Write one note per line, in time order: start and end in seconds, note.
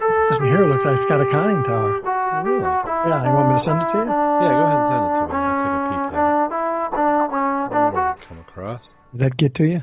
0.00 0.39 A4
0.39 2.02 G4
2.05 2.44 F#4
2.44 2.64 G4
2.64 2.84 F#4
2.86 3.23 E4
3.23 3.64 D4
3.68 4.06 E4
4.06 5.29 D4
5.30 6.12 C#4
6.12 6.50 D4
6.50 6.91 E4
6.95 7.30 D4
7.30 7.71 C#4
7.72 7.92 D4
7.95 8.15 F#4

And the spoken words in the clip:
doesn't here. It looks like it's got a conning tower. Oh, really? Yeah. You want me to send it to you? Yeah. Go ahead and send it to me. I'll take a peek at it. There you come across. Did that get to you?